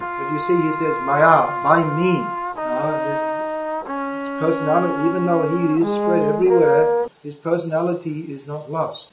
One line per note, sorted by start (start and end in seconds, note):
0.00 2.56 F4
2.56 3.85 D#4
3.86 5.80 C#4
5.81 6.45 G#3
6.46 7.08 A#3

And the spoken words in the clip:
But you see, he says, Maya, by me. Ah, this, personality, even though he is spread everywhere, his personality is not lost.